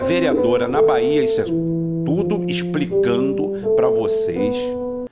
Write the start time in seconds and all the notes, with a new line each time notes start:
0.00 C4
0.36 B3
0.73 A3
1.45 E3
2.17 F3
2.90 G3
3.63 A3
4.35 B3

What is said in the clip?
vereadora na Bahia, isso é tudo explicando para vocês